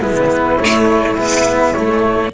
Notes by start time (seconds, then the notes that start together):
0.00 G#3 B3 E4 B4
0.58 A3 C#5
1.16 G#3 B3 E5
1.73 A3 C#5